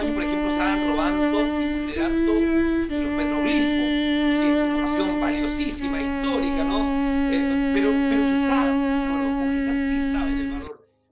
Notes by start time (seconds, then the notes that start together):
0.00 D4
1.96 E4
2.89 D4
5.79 C#4